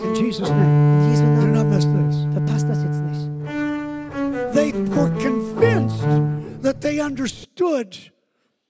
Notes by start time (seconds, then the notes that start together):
0.00 A3
0.46 D3
3.46 D4
4.12 C#4
4.32 B3
4.53 A3
4.71 G3
4.94 E3
5.14 A3
5.59 A2
6.01 D3